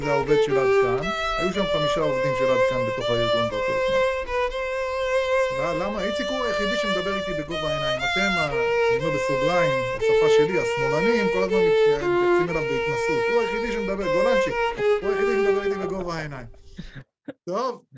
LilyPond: \new Staff \with { instrumentName = "violin" } { \time 4/4 \tempo 4 = 120 ais'8 a'8 g'4 e''4 d''4 | c''2 d''4 c''4~ | c''8 b'8 c''2. | d''2. dis''4 |
f''4 ais'4 c''2 | a'4 ais'2 a'4 | f'4 ais'2. | c''4 ais'8 gis'8 g'2 | }